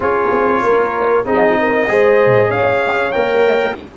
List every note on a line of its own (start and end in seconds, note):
0.00 0.28 C#4
0.00 1.24 F4
0.00 0.62 G#4
0.00 1.26 C#5
0.32 0.62 C4
0.62 1.24 A#3
0.62 1.25 A#4
1.25 1.87 C4
1.25 1.87 D#4
1.25 1.57 G#4
1.25 2.51 D#5
1.59 1.90 A#4
1.87 2.49 G#3
1.87 3.12 G#4
1.87 2.48 C5
2.48 3.12 C#4
2.48 3.73 C#5
2.48 3.11 F5
3.11 3.75 A#3
3.11 3.75 A#4
3.11 3.74 G5